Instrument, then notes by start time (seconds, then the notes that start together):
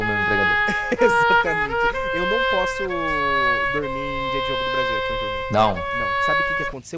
oboe
0.00 G#4
0.97 A#4
1.44 G#4
1.68 A#4
1.93 C5
2.88 C#5
3.82 C5
5.75 C#5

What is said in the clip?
o meu empregador. Exatamente. Eu não posso dormir em dia de jogo do Brasil, Edson Júnior. Não, Não. Sabe o que, que aconteceu